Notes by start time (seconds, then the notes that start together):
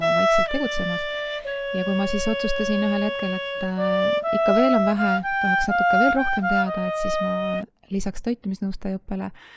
0.00 E5
0.47 D5
1.44 C#5
3.77 D5
4.22 E5
4.96 F5
5.21 G5
5.67 F5
6.16 G5
6.41 F5
6.65 D#5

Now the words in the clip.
vaikselt tegutsemas. ja kui ma siis otsustasin ühel hetkel, et äh, ikka veel on vähe, tahaks natuke veel rohkem teada, et siis ma lisaks toitumisnõustaja õppele